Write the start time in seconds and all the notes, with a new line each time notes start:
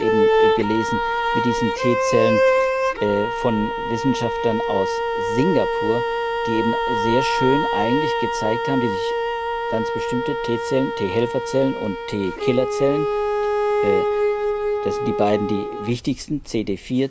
0.00 A4
0.61 A#4
1.77 C5
2.96 A#4
12.38 G#4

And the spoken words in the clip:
eben äh, gelesen, mit diesen T-Zellen von Wissenschaftlern aus Singapur, die eben sehr schön eigentlich gezeigt haben, die sich ganz bestimmte T-Zellen, T-Helferzellen und T-Killerzellen, das sind die beiden die wichtigsten, CD4,